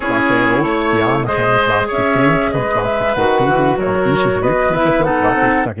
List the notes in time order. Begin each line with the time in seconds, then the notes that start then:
0.00 C#4 E4 G#4 C#5
0.62 A3 C#5
1.24 G#3 G#4 C5 D#5
1.87 C#4 C#5 E5
2.51 B4 D#5
2.57 G#3
2.84 E5
3.14 D#3 F#4 F#5
3.47 E3
3.76 F#3 A#4 C#5
4.39 B3 B4 D#5
4.73 E4 E5
5.03 D#4 A4 F#5
5.33 C4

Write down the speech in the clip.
zwar sehr oft, ja, man kann das Wasser trinken und das Wasser sieht sauber auf, aber ist es wirklich so? Gerade, ich sage